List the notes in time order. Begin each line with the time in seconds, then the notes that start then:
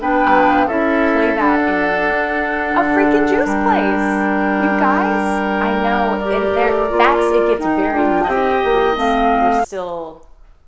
0.00 B3 D4 B4 G5
0.66 C#4 E4 A4 E5
1.38 D4 F#5
2.75 D3
3.44 G3 A#4 G5
6.20 G4 D5
6.56 A3
6.88 A#3 F4
7.58 D#4 G5
7.91 D4 F4
8.23 C4 G4 D#5
8.64 A#3
8.94 A3 C4 F5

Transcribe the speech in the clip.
uh, play that in a freaking juice place? You guys? I know, and there that's it gets very muddy when we're still,